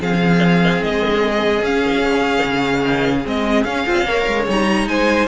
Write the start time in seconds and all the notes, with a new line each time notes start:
0.00 F3 C4 G#4 F5
0.81 G#3 D#5
1.61 C#4 F5
2.44 C#3
3.24 G#3 C4 D#5
3.64 C#4 F5
3.85 C4 F4
4.05 A#3 A#4 C#5
4.27 G#3
4.48 G3 D#4 A#5
4.88 G#3 C5 G#5